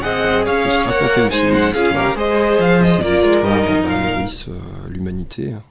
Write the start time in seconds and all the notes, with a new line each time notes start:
0.00 C4 G#4 D#5 F#5
0.44 C#4 C#5 F5
0.87 A#3 A#4 F#5
1.29 G#3 D#4 C5 G#5
1.53 F#5
1.73 C#4 F4 G#4 F5
1.95 G4 A#4
2.14 G#3 G#4 C5 D#5
2.58 F3 F5
2.82 D#5
3.01 A#3 F4 A#4 D5
3.23 G#3
3.43 G3 D#4 D#5
3.68 D#3
3.84 A#2 F5